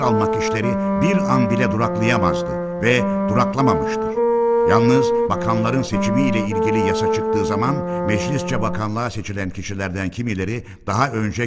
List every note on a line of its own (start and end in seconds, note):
0.00 0.59 A3
0.60 1.78 G3
1.78 2.95 F3
2.95 3.54 G3
3.57 4.13 A3
4.13 5.29 A#3
5.29 5.88 F3
5.91 6.49 G3
6.49 7.64 A3
7.64 8.82 F3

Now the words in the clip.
almak işleri bir an bile duraklayamazdı ve duraklamamıştır. Yalnız bakanların seçimi ile ilgili yasa çıktığı zaman meclisçe bakanlığa seçilen kişilerden kimileri daha önce